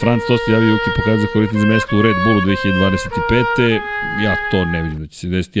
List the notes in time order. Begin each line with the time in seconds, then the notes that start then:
0.00 A#4
1.54 C5
1.87 C#5
2.47 C5
3.10 A#4
3.70 G#4